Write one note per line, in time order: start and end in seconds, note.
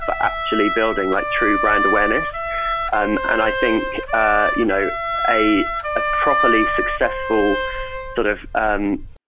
0.00 1.16 E5
1.16 2.32 D5
2.32 2.91 E5
2.92 4.06 C5
4.06 4.65 D5
4.68 5.83 E5
5.83 6.99 D5
7.00 8.17 C5